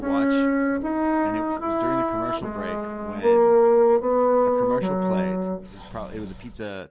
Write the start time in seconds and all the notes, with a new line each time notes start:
0.00 C#4
0.82 D#4
1.60 E4
2.41 G#3
3.21 A#3
4.00 B3
4.80 F#3